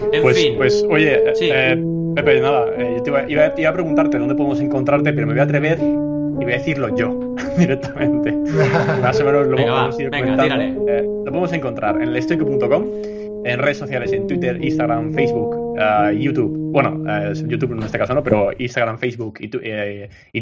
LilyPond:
\new Staff \with { instrumentName = "tuba" } { \time 4/4 \tempo 4 = 109 a4 gis4 a4 e4 | a4 b4 cis'4 d'4~ | d'4 d4. d'4 cis'8~ | cis'8 b4 cis'4 d'4 g8~ |
g8 a4 ais4 c'4 gis8~ | gis8 cis'4 dis'4 gis4.~ | gis4. g8 f8 dis4 ais8~ | ais4 dis2. | }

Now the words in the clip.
En Pues, fin. pues oye, eh, Sí. eh, Pepe, nada, eh, yo te iba, iba- iba a preguntarte dónde podemos encontrarte, pero me voy a atrever y voy a decirlo yo directamente. Más o menos lo, Venga, venga, comentando. Eh, lo podemos encontrar en elestoico.com, en redes sociales, en Twitter, Instagram, Facebook, eh, YouTube. Bueno, eh, es YouTube en este caso no, pero Instagram, Facebook y, tu- eh, y